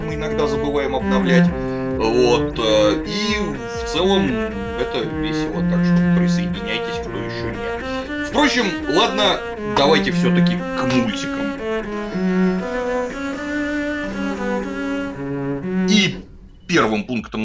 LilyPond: \new Staff \with { instrumentName = "cello" } { \time 4/4 \tempo 4 = 119 a2 g8 f8 c4 | d4 dis4 gis4 ais4 | g8 a8 ais4 dis4 f4~ | f4 ais4 ais,4 ais8 c'8 |
d'8 ais8 dis'8 d'8 c'8 ais8 gis8 g8 | f4 c'4 cis'4 a8 gis8 | fis4 b4 cis'8 d'4. | cis'8 b8 cis'4 cis4 fis4 | }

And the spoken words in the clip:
мы иногда забываем обновлять. Вот. Э, и в целом это весело, так что присоединяйтесь, кто еще не. Впрочем, ладно, давайте все-таки к мультикам. И первым пунктом